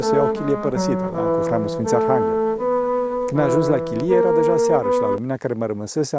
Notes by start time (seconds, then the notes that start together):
0.00 A3
0.33 G#3
0.75 F#3
1.11 E3
1.83 A3
2.57 B3
3.34 E3
4.07 A#3
4.80 B3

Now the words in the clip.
să ia o chilie părăsită, da, cu hramul Sfinții Arhanghel. Când a ajuns la chilie, era deja seară și la lumina care mă rămăsese a